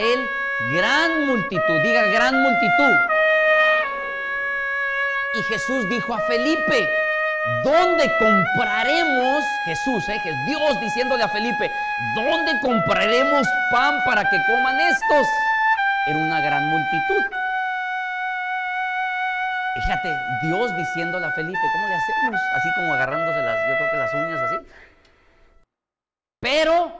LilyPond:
\new Staff \with { instrumentName = "trumpet" } { \time 4/4 \tempo 4 = 78 cis''2 dis''4 f''4 | dis''4 cis''2. | dis''2 e''4 fis''4 | gis''1~ |
gis''8 e''4 fis''4 g''4 a''8~ | a''8 g''2 fis''4.~ | fis''1 | a''4 fis''4 e''2 | }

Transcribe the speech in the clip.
él gran multitud. Diga, gran multitud. Y Jesús dijo a Felipe, ¿dónde compraremos, Jesús, eh, Dios diciéndole a Felipe, ¿dónde compraremos pan para que coman estos? Era una gran multitud. Fíjate, Dios diciéndole a Felipe, ¿cómo le hacemos? Así como agarrándose las, yo creo que las uñas así. Pero,